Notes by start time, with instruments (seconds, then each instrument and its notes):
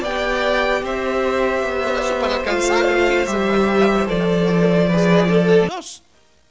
0.00 cello B3, viola G4, violin D5 G5
0.82 cello C4, violin C5 E5
1.63 cello B3
2.44 cello A3, viola F4, violin F5
3.26 cello G3, viola G4, violin E5
4.06 cello F3, viola A4, violin D5
4.87 viola G#4, violin B4
5.29 violin A4, viola A4